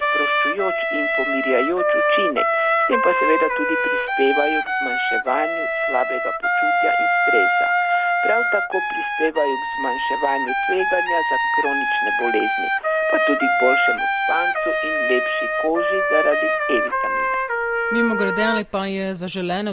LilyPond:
\new Staff \with { instrumentName = "trumpet" } { \time 4/4 \tempo 4 = 103 d''4 e''2 d''4 | e''4 c''4 b'4 g''4 | fis''4 e''2 f''4~ | f''2. gis''4 |
ais''2 g''8 gis''8 ais''4 | gis''4 g''4 dis''4 f''4 | g''4 dis''2 d''4 | dis''8 d''8 c''4 ais'2 | }